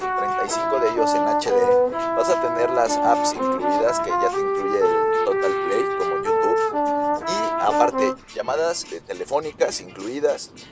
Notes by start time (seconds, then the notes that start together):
0.00 F#4
0.49 E4
0.96 D4
1.48 B3
1.91 E4
2.86 D4
3.37 C4
3.60 D4
3.85 E4
4.09 F4
4.33 G4
4.80 A4
5.30 G4
6.25 A4
6.72 D4
7.20 E4
7.70 D4
7.92 C4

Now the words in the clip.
35 de ellos en HD. Vas a tener las apps incluidas que ya te incluye el Total Play como YouTube. Y aparte, llamadas telefónicas incluidas.